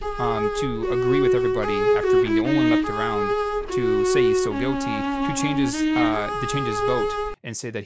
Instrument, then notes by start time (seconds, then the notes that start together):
viola
0.01 G#4
0.82 F#4
1.62 G#4
2.03 F#4
2.28 E4
2.44 D#4
2.83 G#4
3.69 F#4
4.50 C#4
5.73 D#4
6.12 G#4